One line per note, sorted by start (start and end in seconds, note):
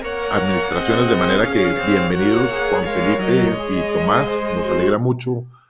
0.00 0.72 A#3
0.00 0.71 A#4
0.00 0.72 C#5
0.00 1.41 F#5
0.72 1.41 C4
0.72 2.12 G#4
0.72 1.41 D#5
1.41 1.76 C#4
1.41 4.24 C#5
1.41 2.12 F5
1.79 2.10 C4
2.10 2.81 A#3
2.10 2.47 F#4
2.10 2.83 F#5
2.50 2.85 G#4
2.84 3.18 G#3
2.84 3.55 A#4
2.84 3.19 F5
3.18 3.51 F#3
3.18 4.95 D#5
3.51 4.92 G#3
3.57 4.63 G#4
4.24 4.95 C5
4.64 4.95 F#4